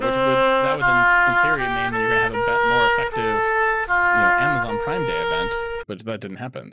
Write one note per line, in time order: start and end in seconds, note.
0.00 0.78 C4
0.80 1.57 F4
1.57 1.91 G4
1.91 2.30 A4
2.32 3.10 A#4
3.12 3.87 A4
3.87 4.65 F4
4.68 5.83 A#4